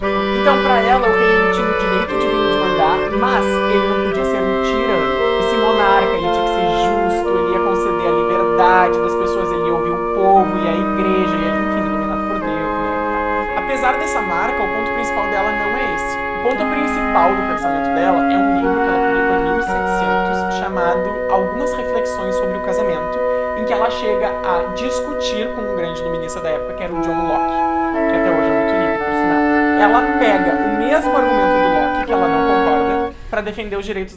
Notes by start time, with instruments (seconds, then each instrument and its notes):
0.00 bassoon G3, clarinet G4, oboe B4, flute D5
1.02 bassoon F#3, oboe A4, clarinet A4
1.56 oboe B4
2.06 bassoon D3, clarinet G4, oboe C5
2.59 clarinet F#4
3.08 bassoon G3, clarinet G4, oboe B4
4.10 bassoon C4, oboe C5, flute E5
5.17 bassoon A#3
6.19 bassoon A3, clarinet F4, flute F5
7.21 bassoon A#3, oboe A#4, flute D5
10.33 bassoon G3, clarinet D#4, flute D#5
12.41 bassoon G#3, oboe G#4, flute C5
13.46 bassoon C#3, clarinet F4, flute C#5
16.53 bassoon G#3, clarinet C4, flute D#5
17.58 clarinet C#4, bassoon C#4, flute F5
18.60 bassoon A#3, oboe F#4, flute F#5
19.65 bassoon F#3, clarinet F#4, oboe A#4
20.68 bassoon B3, oboe B4, flute D#5
26.90 clarinet E4, bassoon E4, flute G#5
27.92 bassoon C#4, oboe A4, flute E5
28.97 bassoon D4, clarinet D4, flute F#5
29.97 bassoon C#4
31.02 bassoon B3, oboe B4, flute G5
32.06 bassoon A#3, clarinet C#4, oboe C#5, flute F#5